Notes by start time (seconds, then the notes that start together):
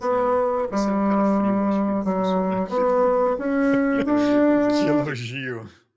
0.00 B3
0.71 G3
2.04 F#3
2.69 B3
3.38 C#4
4.05 D4